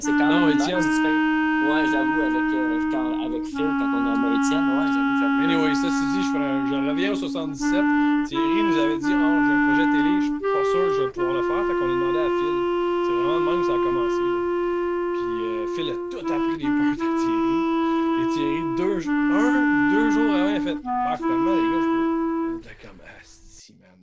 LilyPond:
\new Staff \with { instrumentName = "clarinet" } { \time 4/4 \tempo 4 = 85 d'4 dis'2.~ | dis'4 cis'2.~ | cis'2~ cis'8. d'4 e'16~ | e'8. d'2 g'4 f'16~ |
f'1~ | f'2. e'8 d'8 | e'2. d'4~ | d'4. b8 e'2 | }